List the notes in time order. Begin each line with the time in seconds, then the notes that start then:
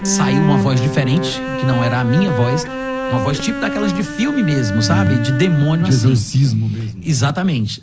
0.00 G3
0.66 C3
1.32 C4
1.98 B3
2.66 C4
3.36 C#4
4.03 D4